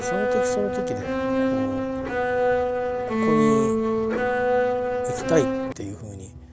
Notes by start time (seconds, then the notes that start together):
0.00 B3
1.03 C4
2.08 B3
3.09 A3
4.16 B3
5.20 C4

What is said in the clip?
その時その時でこうここに行きたいっていうふうに、